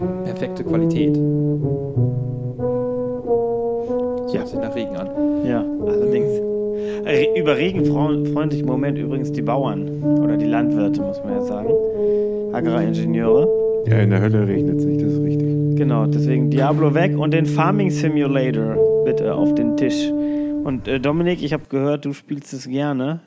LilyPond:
\new Staff \with { instrumentName = "tuba" } { \time 4/4 \tempo 4 = 93 fis4 e8 d4 cis8 b,4 | b4 ais4 b4 cis'4 | d'4 gis2 a4 | d2.~ d8 d'8~ |
d'4 cis'8 b8 a8 gis4 e8~ | e8 a4 a,4 d4.~ | d1~ | d4 a4 d'2 | }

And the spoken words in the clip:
perfekte Qualität. Das Ja. hört sich nach Regen an. Ja, allerdings. Über Regen freuen, freuen sich im Moment übrigens die Bauern oder die Landwirte, muss man ja sagen. Agraringenieure. Ja, in der Hölle regnet es nicht, das ist richtig. Genau, deswegen Diablo weg und den Farming Simulator bitte auf den Tisch. Und äh, Dominik, ich habe gehört, du spielst es gerne.